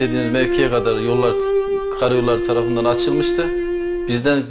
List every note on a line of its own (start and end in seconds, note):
0.00 0.35 D#4
0.36 0.71 F4
0.72 2.12 G4
2.12 4.18 F4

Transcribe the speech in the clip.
dediğimiz mevkiye kadar yollar karayolları tarafından açılmıştı. Bizden